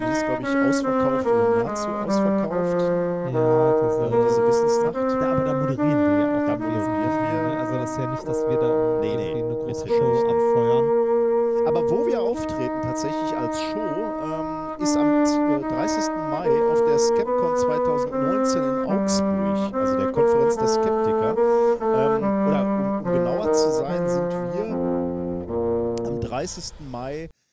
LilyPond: \new Staff \with { instrumentName = "bassoon" } { \time 4/4 \tempo 4 = 73 dis'8 cis'8 c'8 ais8 gis8 g8 f4 | dis4 ais4 c'4 d'4 | dis'2 dis2 | ais2. dis'4~ |
dis'2 d'4 dis'4 | ais4 b4 c'4 g4 | c'8 ais8 a4 ais8 a8 g4 | f8 dis8 f4 f,4 ais,4 | }